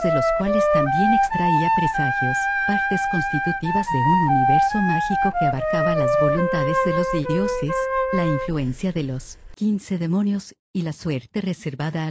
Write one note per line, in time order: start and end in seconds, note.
0.00 0.43 E5
0.45 0.85 D5
0.85 1.28 G5
1.29 1.92 A5
1.92 3.62 G5
3.63 3.84 A5
3.86 4.28 A#5
4.28 4.68 G5
4.68 5.10 G#5
5.10 5.32 G5
5.32 5.54 F5
5.57 5.95 D#5
5.95 6.36 D5
6.36 7.21 C5
7.23 7.66 B4
7.67 8.52 C5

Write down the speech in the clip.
de los cuales también extraía presagios, partes constitutivas de un universo mágico que abarcaba las voluntades de los dioses, la influencia de los 15 demonios, y la suerte reservada a